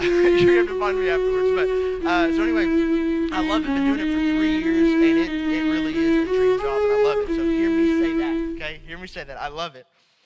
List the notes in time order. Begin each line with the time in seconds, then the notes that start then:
0.00 F4
0.68 F#4
2.00 E4
3.31 D#4
3.64 C#4
3.95 D#4
4.62 E4
5.26 D#4
5.94 E4
6.26 F#4
6.58 G#4
7.27 E4